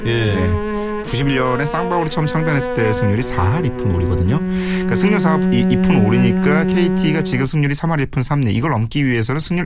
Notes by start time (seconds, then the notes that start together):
0.00 G#3
1.05 A#3
2.09 B3
3.20 B2
4.25 F#3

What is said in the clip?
예. 네. 91년에 쌍방울이 처음 창단했을 때 승률이 4할 2푼 5리거든요. 그러니까 승률 4할 2푼 5리니까 KT가 지금 승률이 3할 1푼 3리 이걸 넘기 위해서는 승률